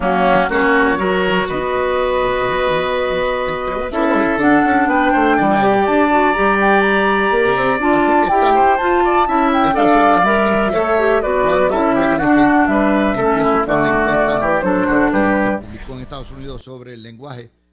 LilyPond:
<<
  \new Staff \with { instrumentName = "flute" } { \time 4/4 \tempo 4 = 123 fis'4 cis''2 dis''4~ | dis''1 | e''4 fis''4 g''2 | a''4 ais''8 g''8 ais''2 |
a''4 g''4 a''4. g''8 | f''4 e''2 d''4 | e''4 fis''4 e''2 | d''2 c''4 b'4 | }
  \new Staff \with { instrumentName = "oboe" } { \time 4/4 cis'4 fis'4 ais'4 b'4~ | b'1 | a'2 b'8 c''8 d''4~ | d''1~ |
d''4. c''4 d''8 e''4 | d''2 cis''4 b'4 | a'8 g'8 fis'4 b'4 a'8 e'8 | fis'4. g'8 a'8 fis'8 g'4 | }
  \new Staff \with { instrumentName = "clarinet" } { \time 4/4 ais4 cis'4 fis'2~ | fis'1 | e'4 d'2~ d'8 g'8~ | g'8 fis'8 g'2. |
f'4 g'4 f'4 e'4 | a'4 ais'4 a'8 g'8 fis'4 | e'4 d'2 cis'4 | a2 d'2 | }
  \new Staff \with { instrumentName = "bassoon" } { \time 4/4 fis4 ais4 fis4 b4~ | b1 | cis'4 d'8 cis'8 b8 a8 g4 | d'4 g2 ais8 c'8 |
d'4 e'4 f'4 cis'4 | d'4 g4 a4 b4 | cis'4 d'4 g4 a4 | d4. e8 fis8 d8 g4 | }
>>